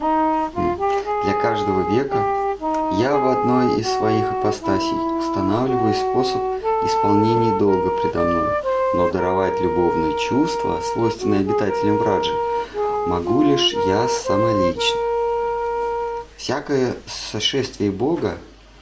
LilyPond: \new Staff \with { instrumentName = "saxophone" } { \time 4/4 \tempo 4 = 118 dis'4 f'8 g'8 gis'2 | g'4 dis'4 gis'4. fis'8~ | fis'4 e'2 fis'4~ | fis'4 a'2 ais'4 |
d''4 c''4 ais'2~ | ais'2 fis'8 gis'8 ais'4~ | ais'4 gis'4 f'4 ais'4 | c''4 ais'2. | }